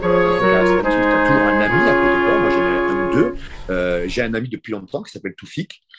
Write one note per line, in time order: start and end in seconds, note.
0.00 0.41 F3
0.00 0.41 G#4
0.00 0.40 C#5
0.00 0.83 C#5
0.40 0.82 F#3
0.40 0.59 F#4
0.40 0.82 A#4
0.59 0.80 F4
0.81 1.65 G#3
0.81 1.64 D#4
0.81 3.33 G#4
0.81 1.66 C5
1.66 3.33 C#3
1.66 3.35 F4
1.66 3.35 C#5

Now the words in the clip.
dans une carrière sportive, tu as toujours un ami à côté de toi. Moi, j'en ai un ou deux. Euh, j'ai un ami depuis longtemps qui s'appelle Toufik.